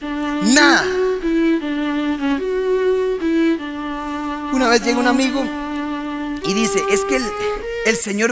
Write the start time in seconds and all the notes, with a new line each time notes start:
0.01 D4
0.57 E4
0.79 F#4
1.22 E4
1.60 D4
2.18 C#4
2.38 F#4
3.20 E4
3.58 D4
4.81 C#4
5.22 D4
6.41 G4
7.20 G#4
7.61 A#4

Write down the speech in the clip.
Nada. Una vez llega un amigo y dice, es que el, el Señor